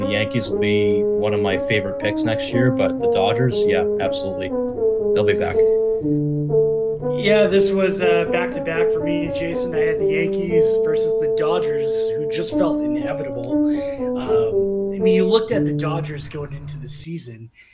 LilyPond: \new Staff \with { instrumentName = "tuba" } { \time 4/4 \tempo 4 = 120 cis'4 gis2 cis'4 | dis'8 cis'8 c'4 ais4 gis4 | cis'4 b8 a8 gis4 a4 | d4 a4 b8 a8 g4 |
a8 b8 cis'8 a8 d'8 cis'8 b8 a8 | g4 a2.~ | a4 d'4 cis'4 d'8 cis'8 | b8 a8 g4 a4 d4 | }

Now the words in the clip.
the Yankees will be one of my favorite picks next year, but the Dodgers, yeah, absolutely, they'll be back. Yeah, this was back to back for me and Jason. I had the Yankees versus the Dodgers, who just felt inevitable. Um, I mean, you looked at the Dodgers going into the season,